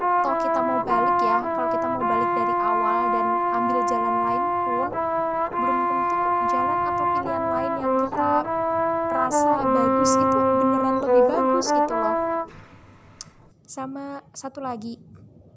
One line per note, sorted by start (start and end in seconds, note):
0.00 0.26 F4
0.26 0.85 E4
0.89 1.42 F4
1.42 2.00 E4
2.00 4.91 F4
4.93 5.51 E4
5.51 7.24 F4
7.24 7.81 E4
7.81 8.10 C4
8.15 8.43 D4
8.43 9.29 E4
9.29 9.59 D4
9.61 11.04 C4
11.04 11.33 B3
11.35 11.64 C4
11.65 11.89 D4
11.89 12.47 E4